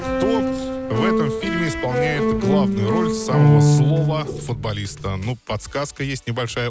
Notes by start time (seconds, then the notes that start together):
0.00 C4
0.94 A3
1.41 E4
1.89 B3
2.17 A3
2.40 G3
2.86 A3
3.31 D3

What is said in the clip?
Кто в этом фильме исполняет главную роль самого злого футболиста. Ну, подсказка есть небольшая.